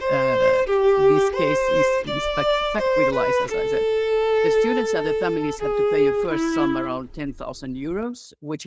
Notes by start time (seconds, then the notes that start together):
0.00 C5
0.66 G4
1.33 C5
2.07 D5
2.78 C5
3.13 B4
3.49 A4
5.58 G#4
6.29 E4